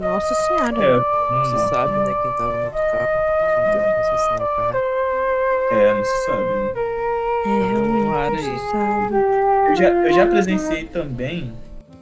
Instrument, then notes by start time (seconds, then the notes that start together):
flute
0.00 D#5
0.70 D5
2.71 D#5
4.39 D5
4.73 C5
6.74 A#4
8.41 G#4
9.10 G4
9.76 F4
10.47 D#4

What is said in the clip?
Nossa senhora. É, não Você morte, sabe, não. né, quem tava no outro carro. Não É. que assassinar o cara. É, não se sabe, né? É, Tá realmente, não aí. se sabe. Eu já, eu já presenciei também.